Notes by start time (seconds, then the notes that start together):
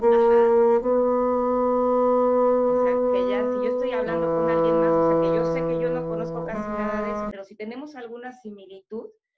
0.00 A#3
0.81 B3
4.05 E3
6.52 G#3